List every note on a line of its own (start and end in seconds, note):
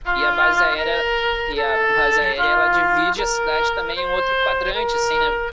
0.05 0.76 F4
0.76 1.55 A#4
1.56 2.35 A4
2.36 3.15 F4
3.17 3.95 A#4
3.95 4.74 C5
4.74 5.52 A#4